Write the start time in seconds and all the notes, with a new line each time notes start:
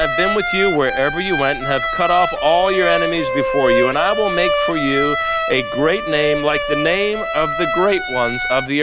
0.00 E5
0.37 F5
0.83 G5
1.60 E5
2.36 D5
3.17 C5
3.93 D5
4.73 E5
5.54 D5
7.12 E5
7.88 F#5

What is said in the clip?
have been with you wherever you went and have cut off all your enemies before you, and I will make for you a great name like the name of the great ones of the